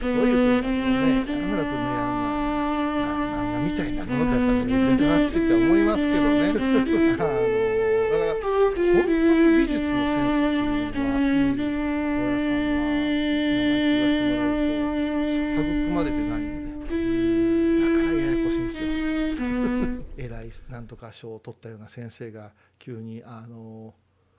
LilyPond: \new Staff \with { instrumentName = "viola" } { \time 4/4 \tempo 4 = 96 b4 c'4 d'2~ | d'2~ d'8 b4 c'8 | d'8 e'4 d'4 c'8 e'8 a'8~ | a'4. g'8 f'8 e'4 d'8~ |
d'4. cis'4 d'4.~ | d'1~ | d'2. e'4~ | e'2 dis'4 b4 | }